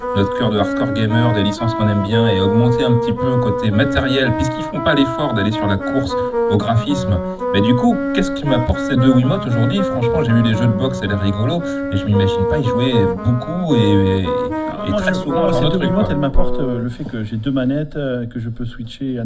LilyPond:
\new Staff \with { instrumentName = "bassoon" } { \time 4/4 \tempo 4 = 114 b4 cis'4 dis'4 e'4 | ais2 b4 cis'4 | dis'4 e'4. dis'8 cis'8 b8 | ais8 gis8 fis4 b4 cis'4 |
dis'8 cis'8 c'8 gis8 cis'8 c'8 ais8 gis8 | fis4 gis4 cis'4 ais4 | b8 ais8 gis4 ais4 b8 dis'8 | gis8 fis8 e4 fis4 b,4 | }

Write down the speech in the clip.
notre cœur de hardcore gamer, des licences qu'on aime bien, et augmenter un petit peu côté matériel, puisqu'ils font pas l'effort d'aller sur la course au graphisme, Mais du coup, qu'est-ce qui m'apporte ces deux Wiimotes aujourd'hui? Franchement, j'ai vu les jeux de boxe, ça a l'air rigolo, mais je m'imagine pas y jouer beaucoup et, et- Alors, et moi, très je- souvent moi, ces deux quoi. elles m'apportent euh, le fait que j'ai deux manettes, euh, que je peux switcher à